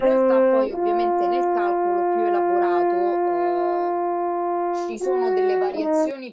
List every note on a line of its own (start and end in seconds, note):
0.00 0.69 C4
0.72 5.00 F4
5.00 5.71 F#4
5.74 6.10 D#4